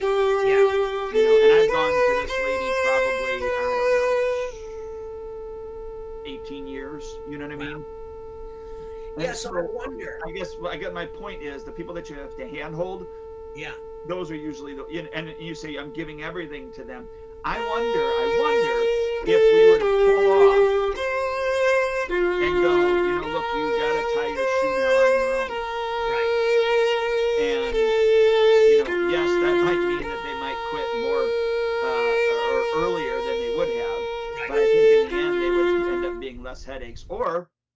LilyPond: \new Staff \with { instrumentName = "violin" } { \time 4/4 \tempo 4 = 53 g'4 a'8 b'8 c''4 b'4 | a'1~ | a'1~ | a'2.~ a'8 ais'8~ |
ais'4 a'8 g'4 c''4 f'8~ | f'8 ais'4 c''4 ais'4.~ | ais'8 a'4 f'4 ais'4.~ | ais'2~ ais'8 a'8 f'4 | }